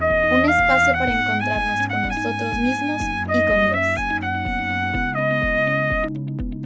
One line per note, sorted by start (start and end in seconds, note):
0.00 0.47 D#5
0.47 0.94 F5
0.94 1.40 F#5
1.40 1.87 G#5
1.89 2.10 F#5
2.10 3.27 G#5
3.28 3.73 D#5
3.73 3.96 E5
3.96 4.19 G#5
4.22 5.14 F#5
5.14 6.08 D#5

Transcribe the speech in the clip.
un espacio para encontrarnos con nosotros mismos y con Dios.